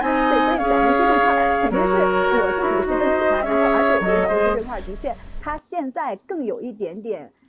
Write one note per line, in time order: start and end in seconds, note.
0.00 0.58 C4
0.00 0.57 D#4
0.00 0.58 D#5
0.00 0.57 G#5
0.57 1.17 C#4
0.57 1.71 G#4
0.57 1.71 C#5
0.57 1.71 F5
1.17 1.69 C#3
1.69 2.27 F#3
1.69 3.42 F#4
1.69 2.85 A#4
1.69 2.86 C#5
2.29 2.58 F#4
2.60 2.85 E4
2.85 3.42 D#4
2.85 3.44 C5
2.85 3.42 D#5
3.42 3.99 C#4
3.42 4.01 G#4
3.42 4.27 C#5
3.42 3.99 E5
4.00 4.29 F#3
4.00 4.29 A4
4.00 4.58 D#5
4.27 4.57 G#3
4.27 4.57 G#4
4.27 4.56 C5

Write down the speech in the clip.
对，所以小红书这块肯定是我自己是更喜欢。然后，而且我觉得小红书这块的确，它现在更有一点点